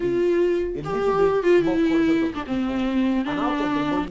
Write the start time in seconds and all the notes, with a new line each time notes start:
0.00 F4
0.84 G4
1.43 F4
1.62 E4
2.34 D4
2.46 C4
3.24 D4